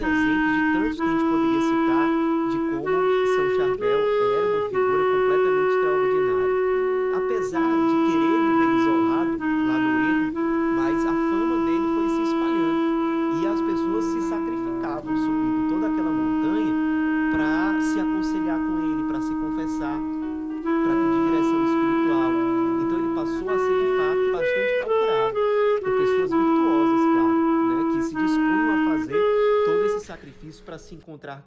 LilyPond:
\new Staff \with { instrumentName = "clarinet" } { \time 4/4 \tempo 4 = 64 dis'4 e'2 fis'4 | gis'4 fis'2. | e'2 dis'4 e'4~ | e'1 |
dis'1~ | dis'2 e'2~ | e'4 fis'4 b'8 a'8 gis'8 fis'8 | e'2 dis'4 gis'4 | }